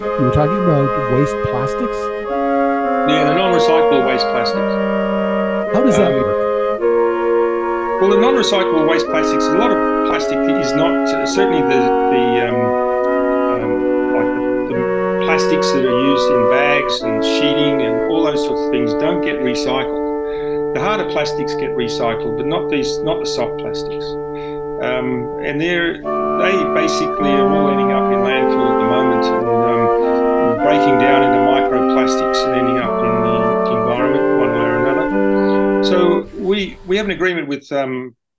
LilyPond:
<<
  \new Staff \with { instrumentName = "flute" } { \time 4/4 \tempo 4 = 53 dis''2 f''2 | dis''2 cis''2 | dis''4 e''4 fis''4 dis''4 | b'4 cis''4 d''4 e''4 |
fis''1~ | fis''2. d''4~ | d''4 c''4 d''8 dis''8 f''4 | dis''4 d''4 c''4 b'4 | }
  \new Staff \with { instrumentName = "horn" } { \time 4/4 c''2 cis''2~ | cis''4 c''4 ais'2 | gis'2 fis'2~ | fis'4 ais'4 b'4 a'4~ |
a'1~ | a'2. fis'4 | g'4. f'4. g'4~ | g'4 a'4 g'8 fis'8 g'4 | }
  \new Staff \with { instrumentName = "clarinet" } { \time 4/4 gis'2. ais'4~ | ais'4 gis'4 f'4 fis'8 f'8 | dis'4 cis'2 b8 cis'8 | d'4 fis'2 e'4 |
d'1~ | d'2. a4 | ais4 c'4 ais8 c'8 d'4 | c'4 a4 d'2 | }
  \new Staff \with { instrumentName = "bassoon" } { \time 4/4 gis2 cis'8 c'8 ais8 gis8 | g4 gis4 ais2 | c'4 cis'4 ais4 b4 | b,4 fis4 b4 cis'4 |
d'2 d2~ | d1 | g4 a4 ais4 b4 | c'4 fis4 d4 g4 | }
>>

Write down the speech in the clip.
you were talking about waste plastics. Yeah, the non-recyclable waste plastics. How does that um, work? Well, the non-recyclable waste plastics, a lot of plastic is not certainly the the um, um, like the, the plastics that are used in bags and sheeting and all those sorts of things don't get recycled. The harder plastics get recycled, but not these, not the soft plastics. Um, and they're they basically are all ending up in landfill at the moment and um, breaking down into microplastics and ending up in the environment one way or another. So we we have an agreement with um,